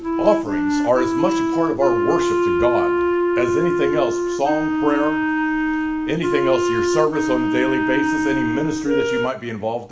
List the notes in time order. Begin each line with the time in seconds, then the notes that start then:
0.00 E4
0.44 D4
0.94 E4
1.78 F4
4.42 D#4
6.20 F4
7.09 D#4
8.86 A#4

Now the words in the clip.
offerings are as much a part of our worship to God as anything else song, prayer, anything else, your service on a daily basis, any ministry that you might be involved